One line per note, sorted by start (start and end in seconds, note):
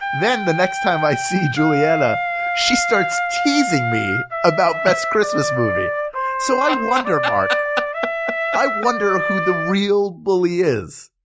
0.00 1.55 G5
1.55 4.28 F5
4.30 5.21 E5
5.21 6.12 D5
6.14 7.05 C5
7.05 7.93 D5
7.93 8.83 E5
8.83 9.74 D5